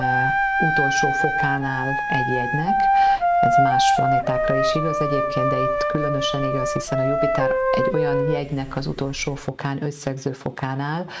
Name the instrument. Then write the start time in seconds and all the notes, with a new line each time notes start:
flute
0.00 G5
1.59 G#5
2.65 G5
3.19 F5
3.70 G5
3.95 F5
4.23 D#5
4.74 D5
6.87 E5
7.39 C5
7.91 B4